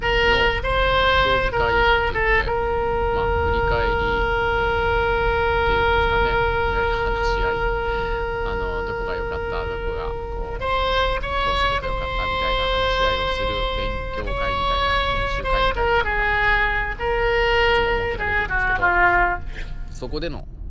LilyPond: \new Staff \with { instrumentName = "oboe" } { \time 4/4 \tempo 4 = 99 ais'4 c''4. ais'4 a'8 | ais'1~ | ais'1~ | ais'1~ |
ais'4. c''4 cis''4 c''8~ | c''2.~ c''8 cis''8~ | cis''4. c''8 ais'8 gis'4. | ais'2 gis'8 fis'8 f'4 | }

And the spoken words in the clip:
の、まあ、協議会って言って、まあ、振り返り、えー、っていうんですかね。いわゆる話し合い。あのどこが良かった？どこがこうこうすると良かった？みたいな話し合いをする勉強会みたいな研修会みたいなものがいつも設けられるんですけどそこでの